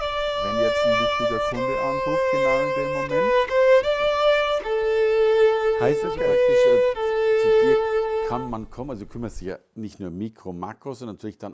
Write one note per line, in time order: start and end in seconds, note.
0.00 1.54 D5
1.55 3.09 C5
3.09 3.48 B4
3.49 3.83 C5
3.83 4.60 D5
4.63 6.17 A4
6.17 6.94 B4
6.94 8.48 A4